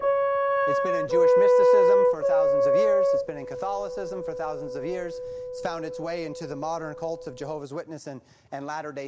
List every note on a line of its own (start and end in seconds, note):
0.00 1.09 C#5
1.09 2.18 B4
2.19 3.26 C#5
3.26 7.62 B4